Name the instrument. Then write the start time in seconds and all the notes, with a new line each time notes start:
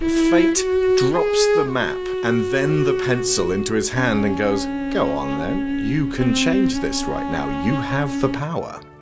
viola
0.01 E4
0.55 F#4
1.13 G#4
1.67 F#4
3.93 C#4
6.17 C4
6.73 C#4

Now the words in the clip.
Fate drops the map and then the pencil into his hand and goes, Go on then. You can change this right now. You have the power.